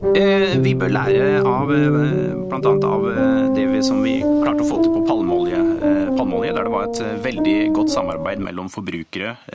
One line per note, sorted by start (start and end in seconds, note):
0.02 0.51 G3
0.51 1.04 C3
1.04 1.56 G3
1.58 2.09 D3
2.09 2.61 F#3
2.61 3.14 G3
3.14 4.20 C4
4.20 4.73 D4
4.76 5.27 E4
5.27 5.50 F4
5.50 5.77 E4
5.81 6.05 D4
6.05 6.30 C4
6.30 7.36 A#3
7.36 7.87 D#4
7.87 8.40 C#4